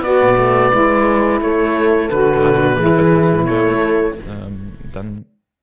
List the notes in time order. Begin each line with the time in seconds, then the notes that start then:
0.00 B3 F#4 B4 D5
0.37 A3
0.71 G#3 E4
1.40 A3 A4 C#5
2.10 D3 F#4 B4
2.76 E3 E4 G#4
3.45 A3 A4 C#5